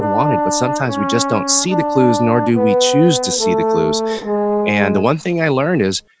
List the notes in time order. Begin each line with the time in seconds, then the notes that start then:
0.00 D4
0.85 C#4
1.68 D4
2.52 B3
3.36 A3
4.22 G#3